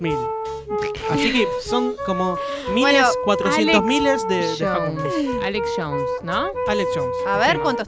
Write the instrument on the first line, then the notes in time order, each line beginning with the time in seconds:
saxophone
0.00 A4
0.65 G#4
0.99 A4
1.31 B4
1.64 G#4
1.95 C#5
2.63 B4
3.61 A4
4.59 D5
4.93 C#5
5.23 B4
5.52 A#4
5.88 B4
6.24 C#5
6.52 B4
7.51 A#4